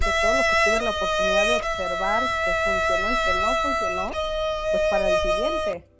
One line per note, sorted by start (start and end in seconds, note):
0.01 0.79 E5
0.79 1.61 D#5
1.62 4.08 E5
4.12 5.73 D#5